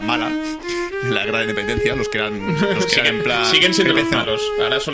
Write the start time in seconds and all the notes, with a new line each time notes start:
0.00 D#4
0.62 F4
0.90 G4
1.22 G#4
2.39 A#4
3.05 G#4
3.34 F#4
3.63 E4
4.25 G#4